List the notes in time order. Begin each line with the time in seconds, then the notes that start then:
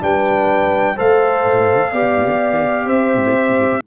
0.00 G3 D4 B4 G5
0.95 A3 A4 C5 F5
1.91 B3 G4 D5
2.85 C4 C5 E5